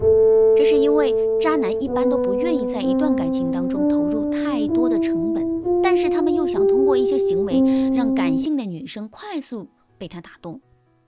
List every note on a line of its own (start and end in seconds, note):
0.00 1.85 A3
1.87 2.80 B3
2.80 3.74 C4
3.74 4.68 D4
4.68 5.62 E4
5.64 6.54 F4
6.54 7.48 G4
7.50 8.44 C4